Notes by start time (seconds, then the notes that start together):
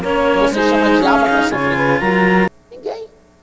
0.00 A#3 C#4 A#4 C#5
0.50 G#3 D#4 G#4 C5
0.99 C#4 F5
1.29 D#4
1.50 C#3 F4 C#5 G#5
1.76 B4
1.99 F#3 A#4 A#5